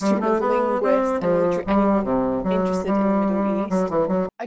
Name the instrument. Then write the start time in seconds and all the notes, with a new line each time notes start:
bassoon
0.01 G3
0.20 A3
0.40 B3
0.83 C4
1.20 F3
1.66 G3
2.03 C3
2.43 F#3
2.86 G3
3.69 F#3
3.89 E3
4.08 F#3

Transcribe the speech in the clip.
students, linguists, and literally anyone interested in the Middle East. I